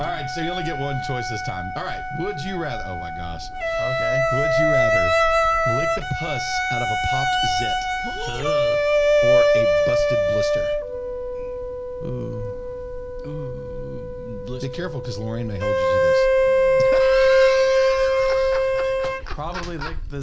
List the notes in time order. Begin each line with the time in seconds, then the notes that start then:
0.00 F#5
3.60 E5
6.01 F#5
8.43 D5
10.82 B4
15.60 C5